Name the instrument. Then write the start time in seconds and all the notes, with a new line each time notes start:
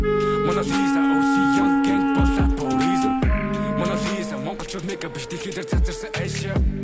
clarinet
0.00 G#4
0.65 C#4
2.60 C4
3.25 G#3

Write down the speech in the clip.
Mona Lisa, OC young gang болоод Paris. Mona Lisa, монголчууд мега биш дэлхийдэр цацарсан Asia.